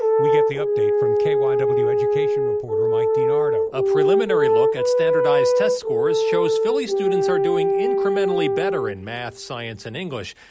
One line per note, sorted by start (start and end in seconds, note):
0.00 0.53 A4
0.55 2.65 G#4
2.67 3.72 A4
3.73 4.25 G4
4.25 4.76 A4
4.76 5.81 B4
5.83 6.87 A4
6.87 8.98 G4